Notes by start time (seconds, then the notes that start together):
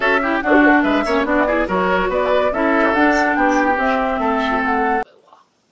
0.00 C#4 F#4 A4 E5
0.22 E4 G4
0.41 D4 F#4 F#5
0.82 G#3 B4 E5
1.05 A#3 C#4 C#5
1.24 B3 D4 F#4 D5
1.46 E4 G#4
1.67 F#3 F#4 A#4 C#5
2.08 B3 B4 D5
2.51 C#4 E4 A4 E5
2.93 D4 F#5
3.35 B3 G4 G5
3.75 C4 E5
4.19 A3 A4
4.63 F#5